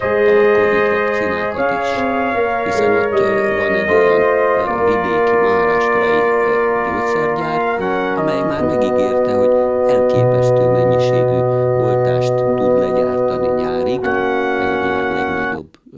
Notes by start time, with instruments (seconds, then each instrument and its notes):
0.00 tuba G#3, trombone G#4, horn C5, trumpet D#5
1.54 tuba C#4, horn C#5, trumpet F5
1.95 tuba C4
2.34 tuba A#3, trombone A#4
2.74 tuba G#3
3.11 tuba G3, trumpet D#5
3.88 tuba A3, trombone F4, horn C5
4.65 tuba A#3, horn A#4, trumpet D5
7.40 trumpet F5
7.77 tuba F#3, trombone C#4, trumpet F#5
8.16 trumpet D#5
8.57 trombone B3, tuba B3, horn F#4
10.14 tuba B2
12.46 tuba B3
14.02 tuba A#3, trombone C#4, trumpet F#5